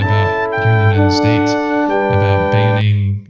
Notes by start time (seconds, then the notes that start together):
0.00 C#4 E4 A4 A5
0.51 G5
0.93 D4 F#5
1.87 G3 B4 G5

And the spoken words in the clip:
about here in the United States about banning,